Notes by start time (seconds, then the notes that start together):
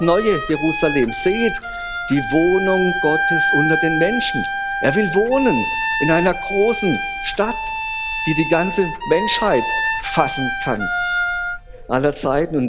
0.00 D#5
0.54 G#5
1.07 G5
1.62 F5
2.15 G5
5.30 A5
6.31 G5
7.40 A5
9.00 A#5
9.50 A5
10.04 G5
10.79 F5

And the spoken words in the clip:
neue Jerusalem. Seht, die Wohnung Gottes unter den Menschen. Er will wohnen in einer großen Stadt, die die ganze Menschheit fassen kann. Aller Zeiten. Und